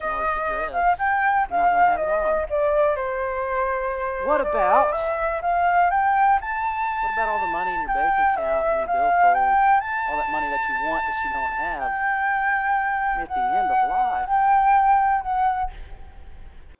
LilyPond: \new Staff \with { instrumentName = "flute" } { \time 4/4 \tempo 4 = 122 dis''4. f''8 g''4 f''4 | dis''4 d''4 c''2~ | c''4 d''4 e''4 f''4 | g''4 a''2. |
g''4 e''4 f''4 g''4 | a''1 | g''2. fis''4~ | fis''4 g''2 fis''4 | }